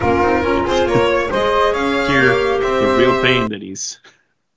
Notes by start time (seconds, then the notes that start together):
0.00 A#3 C#4 F4 A#4
0.22 C4 D#4
0.42 C#4 F4 A#4
0.65 C4 G#4 C5
0.85 A#3 A#4 C#5
1.08 C#5
1.30 G#3 G#4 C5 D#5
1.71 C#4 C#5 F5
2.18 A#3 G4
2.61 C4 C5 E5